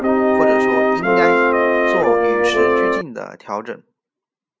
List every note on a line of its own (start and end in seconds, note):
0.00 1.00 C4
0.00 1.03 D#4
0.00 1.00 G4
0.00 1.02 D#5
1.02 2.01 A3
1.02 2.03 C4
1.02 3.01 F4
1.02 1.52 F5
1.52 2.02 D#5
2.01 2.51 A#3
2.01 2.52 A#3
2.01 3.01 D5
2.52 3.01 A3
2.52 3.01 C4